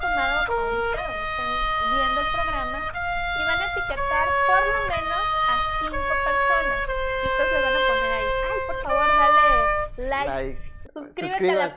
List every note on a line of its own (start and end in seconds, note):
0.00 0.48 F5
0.48 0.96 A#4
0.96 2.93 D#5
2.93 3.92 F5
3.96 4.91 C#5
4.91 5.90 D#5
5.92 6.87 C#5
6.87 8.84 C5
8.88 9.86 D5